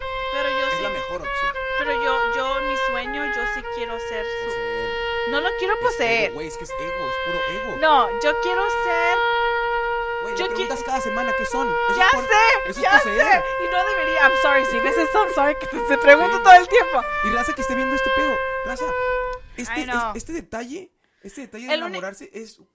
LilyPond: \new Staff \with { instrumentName = "oboe" } { \time 4/4 \tempo 4 = 99 c''2 cis''8 c''8 ais'4 | c''4 gis'4 ais'2~ | ais'2. c''4~ | c''4 ais'2.~ |
ais'2 c''4 ais'4 | c''4 cis''4 c''2~ | c''2 ais'4. c''8 | d''4 c''2 b'4 | }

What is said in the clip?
Pero yo Es sí. la mejor opción. Pero yo, yo, mi sueño, yo sí quiero ser su. Poseer. No lo quiero Es poseer. Güey, es que es ego, es puro ego. No, yo quiero ser. Güey, le qui- preguntas cada semana qué son. Eso ya es por- sé, eso es ya poseer. sé. Y no debería. I'm sorry, si ves esto, I'm sorry que te, pregunto Sí. todo el tiempo. Y raza que esté viendo este pedo. Raza, este, es- este detalle, este detalle de El enamorarse es,